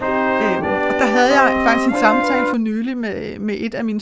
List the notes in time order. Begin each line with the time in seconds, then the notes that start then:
0.00 C4 D#4 G4 C5
0.61 B3 D4 D5
1.28 C4 D#5
1.88 D4 F4 C5 F5
2.23 B4